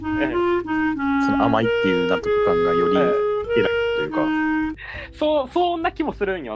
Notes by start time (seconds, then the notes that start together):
0.00 D#4
0.30 F4
0.64 D#4
0.94 C#4
1.60 A#4
2.22 G#4
3.46 A#4
4.08 D#4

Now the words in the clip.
うんその甘いっていう納得感がよりうん得られるというか、そう、そんな気もするんよ。